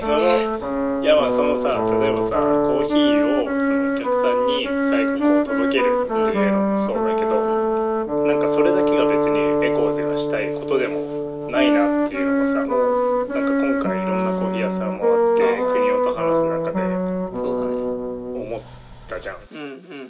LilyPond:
\new Staff \with { instrumentName = "bassoon" } { \time 4/4 \tempo 4 = 104 a4 cis4 b,4 a,4 | d4 d'4 cis'4 b4 | cis'4 d'8 cis'8 b8 a8 g4 | a2 d2~ |
d1 | d'4 cis'4 b4 cis'4 | fis2 ais4 b4 | e4 fis4 b,2 | }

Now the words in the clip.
そのいやまあそのさ例えばさコーヒーをそのお客さんに最後こう届けるっていうのもそうだけど、なんかそれだけが別にエコーズがしたいことでもないなっていうのがさなんか今回いろんなコーヒー屋さん回って国音と話す中でそうだね。思ったじゃん。うんうんうん